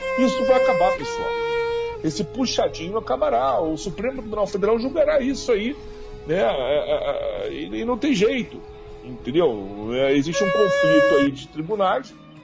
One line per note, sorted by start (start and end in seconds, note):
0.00 0.98 C5
1.00 1.94 A#4
1.94 10.31 G#4
10.32 11.27 C#5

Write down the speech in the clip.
Isso vai acabar, pessoal. Esse puxadinho acabará. O Supremo Tribunal Federal julgará isso aí, né? É, é, é, e não tem jeito. Entendeu? É, existe um conflito aí de tribunais